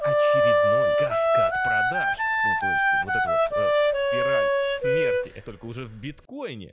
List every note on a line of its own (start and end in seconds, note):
0.00 1.09 D5
1.09 1.50 E5
1.50 1.93 F#5
1.93 2.14 G5
2.17 2.60 A5
2.60 3.04 G5
3.07 3.26 F#5
3.26 3.48 E5
3.50 3.93 D5
3.93 4.80 C#5
4.81 5.25 B4